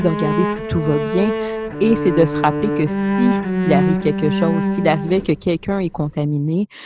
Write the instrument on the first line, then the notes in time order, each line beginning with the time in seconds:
cello
0.00 G#3
0.57 A3
1.71 D3
2.86 G3
3.43 F#3
4.01 G3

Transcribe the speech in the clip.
de regarder si tout va bien. Et c'est de se rappeler que si il arrive quelque chose, s'il arrivait que quelqu'un est contaminé,